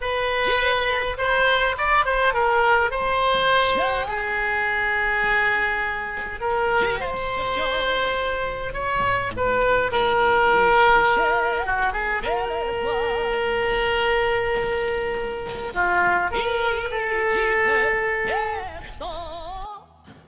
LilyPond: \new Staff \with { instrumentName = "oboe" } { \time 4/4 \tempo 4 = 103 b'2 c''4 d''8 c''8 | ais'4 c''2 gis'4~ | gis'2. ais'4 | c''2. cis''4 |
b'4 ais'2. | fis'8 gis'8 ais'2.~ | ais'2. f'4 | ais'4 a'2. | }